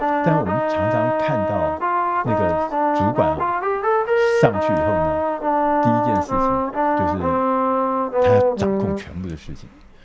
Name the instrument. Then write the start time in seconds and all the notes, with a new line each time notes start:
trombone
0.00 D4
0.46 D#4
1.80 F4
2.27 D#4
2.70 D4
3.14 D#4
3.39 F4
3.62 G4
3.82 A4
4.06 A#4
4.53 D#4
5.41 D4
6.27 C4
6.73 D4
7.21 C4
8.11 B3
8.55 G3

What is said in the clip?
但是我们常常看到那个主管上去以后呢，第一件事情就是他要掌控全部的事情，